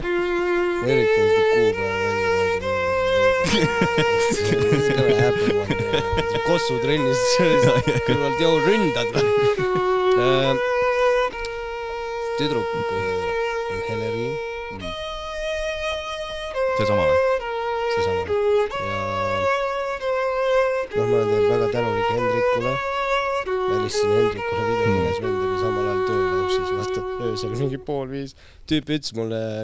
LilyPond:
\new Staff \with { instrumentName = "violin" } { \time 4/4 \tempo 4 = 69 f'4 a'4 ais'4 c''4 | ais'4 gis'4. ais'4. | b'4 ais'4. gis'8 fis'4 | b'4 ais'2.~ |
ais'4 dis''2 c''4 | ais'4 gis'8 cis''4. c''4 | gis'4 ais'8 b'8 cis''4 fis'8 gis'8 | ais'4 fis'2. | }